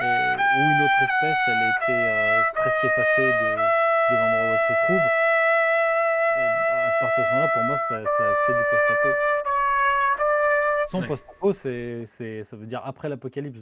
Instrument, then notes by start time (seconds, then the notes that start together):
trumpet
0.00 F#5
0.37 G5
1.07 F#5
1.80 E5
2.55 D#5
3.56 E5
8.04 D5
9.44 C#5
10.18 D5